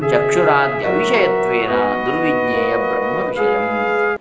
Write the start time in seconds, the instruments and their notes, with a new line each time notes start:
0.00 tuba C#3, trombone G#4, horn G#4, trumpet E5
0.82 tuba F#3, trombone F#4, horn A#4
1.65 tuba B3, horn B4, trumpet D#5
2.53 tuba A#3
3.35 tuba G#3, trombone G#4, trumpet F5